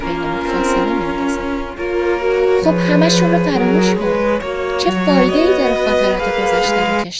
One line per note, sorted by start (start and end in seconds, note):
0.00 0.46 A#3
0.00 1.76 C#4
0.00 1.77 F4
0.00 1.75 A#4
0.46 0.88 C4
0.88 1.76 C#4
1.75 2.62 A#3
1.75 2.20 F4
1.75 2.63 A#4
1.75 5.28 C#5
2.20 2.65 F#4
2.62 3.50 F3
2.62 4.42 G#4
2.62 3.51 B4
3.53 3.96 F#3
3.53 3.97 A#4
3.96 4.40 G#3
3.96 4.40 B4
4.40 4.85 A#3
4.40 6.17 F#4
4.40 5.72 C#5
4.86 5.29 F#3
5.28 6.17 B3
5.28 6.16 D#5
5.72 7.04 B4
6.17 6.62 A#3
6.17 7.04 G#4
6.17 7.04 F5
6.65 7.04 G#3